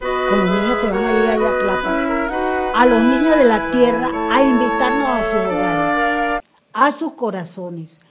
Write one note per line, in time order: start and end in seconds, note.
0.01 0.46 B3
0.01 0.47 F#4
0.01 0.92 B4
0.01 0.45 D#5
0.45 0.90 G#3
0.45 0.93 G#4
0.45 0.91 E5
0.90 1.36 A#3
0.90 1.83 F#4
0.90 1.38 C#5
0.90 1.36 F#5
1.36 1.82 B3
1.36 2.08 B4
1.36 1.82 D#5
1.82 2.28 C#4
1.82 2.29 E4
1.82 2.28 E5
2.08 2.31 A#4
2.28 2.74 D#4
2.28 2.73 F#4
2.28 4.11 B4
2.28 2.73 F#5
2.73 5.02 E4
2.73 3.67 E4
2.73 4.12 G#5
3.67 4.10 E3
4.10 5.48 A3
4.10 5.48 C#5
4.10 5.05 A5
5.02 5.93 A4
5.02 5.50 E5
5.48 6.40 D4
5.48 6.40 D5
5.48 6.40 F5
5.93 6.39 A#4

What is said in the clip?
con los niños que van allí allá a Tlapa, a los niños de la tierra a invitarnos a sus hogares, a sus corazones,